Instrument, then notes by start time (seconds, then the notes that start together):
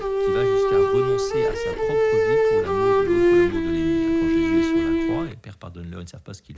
viola
0.00 G4
1.30 A4
1.54 A#4
1.77 A4
2.65 G4
3.06 F4
3.51 E4